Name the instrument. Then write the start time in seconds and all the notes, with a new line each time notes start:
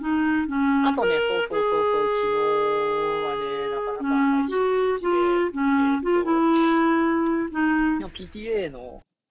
clarinet
0.00 D#4
0.47 C#4
0.99 A#4
1.50 G#4
4.00 C#4
4.48 F#4
5.01 F4
5.52 C#4
6.02 F4
6.24 E4
7.50 D#4